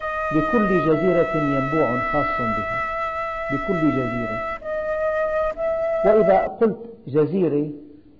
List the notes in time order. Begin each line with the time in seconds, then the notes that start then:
0.00 D#5
0.90 E5
4.61 D#5
5.55 E5